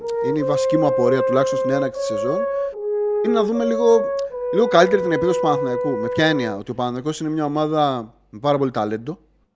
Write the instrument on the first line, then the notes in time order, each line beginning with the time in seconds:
horn
0.00 A#4
0.38 C5
1.94 C#5
2.72 G#4
3.52 C#5
4.30 B4